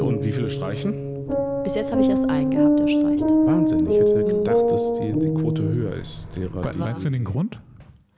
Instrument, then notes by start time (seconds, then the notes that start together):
tuba
0.00 C#3
1.29 C#4
1.93 C4
2.54 D4
3.21 D#4
3.86 G#3
4.46 A#3
5.12 D#3